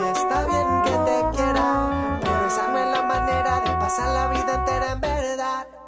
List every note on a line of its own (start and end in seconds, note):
0.00 0.44 F#4
0.46 0.90 F4
0.90 1.33 D#4
1.33 2.21 C#4
2.25 4.88 F#4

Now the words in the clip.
Está bien que te quiera, pero esa no es la manera de pasar la vida entera en verdad.